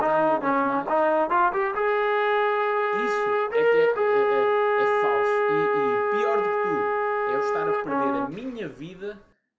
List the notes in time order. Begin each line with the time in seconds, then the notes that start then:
0.00 D#4
0.41 C#4
0.88 D#4
1.30 F4
1.52 G4
1.75 G#4
3.51 A#4
3.95 G#4
7.87 C#4